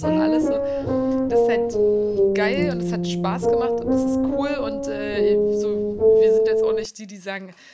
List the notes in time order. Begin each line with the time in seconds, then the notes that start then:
0.03 D#4
0.43 C#4
0.87 C4
1.29 A#3
1.72 G#3
2.15 G3
2.56 F3
3.42 A#3
3.86 C4
4.29 C#4
5.13 G#3
5.99 A3